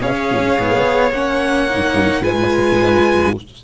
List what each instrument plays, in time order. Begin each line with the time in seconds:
0.00 cello C#4, viola G#4, violin C#5 F5
0.59 cello B3
1.11 cello A#3, viola C#4, violin F#5
1.69 viola D#4
2.22 cello G#3, viola F4, violin B4 G#5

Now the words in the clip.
más publicidad y publicidad más afín a nuestros gustos.